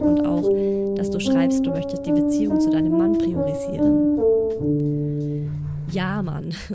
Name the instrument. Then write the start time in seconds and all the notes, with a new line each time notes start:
tuba
0.00 D4
0.41 G3
1.25 C4
1.64 C#4
2.06 D4
2.49 D#4
2.90 E4
3.35 C#4
3.77 D4
4.17 A3
4.60 D3